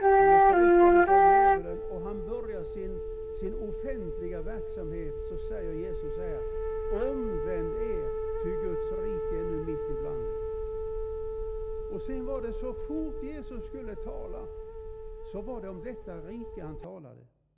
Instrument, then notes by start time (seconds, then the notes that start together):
flute
0.00 G4
0.53 F4
1.06 G4
1.58 A4